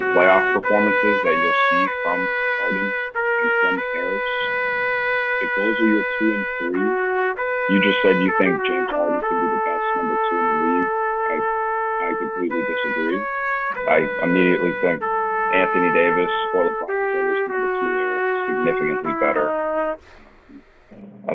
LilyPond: \new Staff \with { instrumentName = "trumpet" } { \time 4/4 \tempo 4 = 96 fis'4 b'4 cis''4 b'4~ | b'4 ais'4 b'2~ | b'2~ b'8. fis'4 b'16~ | b'4~ b'16 a'16 g'16 fis'8 d'8 a'4~ a'16~ |
a'1 | b'4 cis''4 b'2 | a'2. g'4 | fis'2~ fis'8 e'8 dis'4 | }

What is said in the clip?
playoff performances that you'll see from Harden and from Harris, if those are your two and three, you just said you think James Harden can be the best number two in the league. I I completely disagree. I immediately think Anthony Davis or LeBron, whoever's the number two there, is significantly better. Um, I